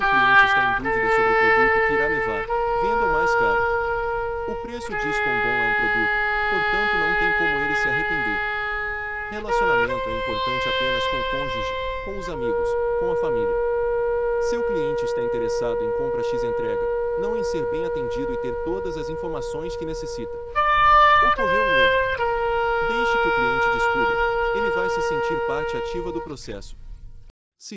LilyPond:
\new Staff \with { instrumentName = "oboe" } { \time 4/4 \tempo 4 = 73 g'4 a'2 ais'4~ | ais'2 gis'2~ | gis'2.~ gis'8 ais'8 | c''2. ais'4~ |
ais'1~ | ais'1~ | ais'4 d''4 c''4 ais'4~ | ais'1 | }